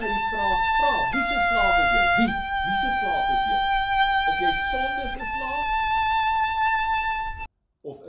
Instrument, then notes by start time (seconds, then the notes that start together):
violin
0.00 A5
1.12 F5
2.27 G5
5.19 A5